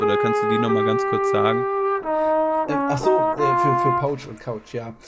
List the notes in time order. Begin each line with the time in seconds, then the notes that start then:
0.00 G#4
0.67 G4
2.02 D#4
2.67 C#4
3.03 D#4
3.37 F4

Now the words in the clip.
oder kannst du die noch mal ganz kurz sagen? Äh, ach so, äh, für, für Pouch und Couch, ja.